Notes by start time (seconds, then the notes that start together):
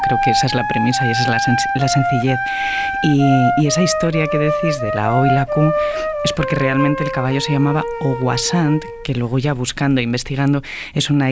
0.00 G5
0.46 G#5
0.91 G5
1.78 F5
2.26 G5
3.17 F5
3.64 D#5
4.11 D5
4.77 D#5
5.01 F5
5.47 D5
5.91 D#5
6.14 D5
6.37 C5
7.28 A#4